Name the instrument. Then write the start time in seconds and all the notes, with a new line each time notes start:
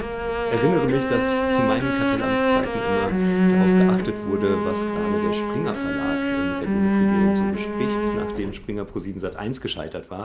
cello
0.00 A#3
0.92 C4
1.80 C#4
2.19 C4
2.64 A#3
3.10 F#3
4.01 G#3
5.74 C#4
6.65 G3
7.53 G#3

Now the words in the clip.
erinnere mich, dass zu meinen Kartellamtszeiten immer darauf geachtet wurde, was gerade der Springer Verlag äh, mit der Bundesregierung so bespricht, nachdem Springer Pro 7 Sat 1 gescheitert war.